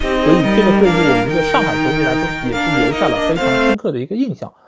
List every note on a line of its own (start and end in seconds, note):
0.00 0.43 C4
0.00 0.83 D#4
0.00 0.20 G4
0.00 0.84 D#5
0.20 0.40 G#4
0.40 0.84 G3
0.40 3.34 A#4
0.84 1.26 A#3
0.84 1.26 D4
0.84 1.26 F5
1.26 2.52 D#3
1.26 2.53 D#4
1.26 2.52 G5
2.52 3.36 A#3
2.52 2.93 D4
2.52 2.91 F5
2.91 3.14 D#4
2.91 3.33 D#5
3.15 3.36 D4
3.35 3.74 A3
3.35 3.74 C4
3.35 3.74 C5
3.35 3.74 F5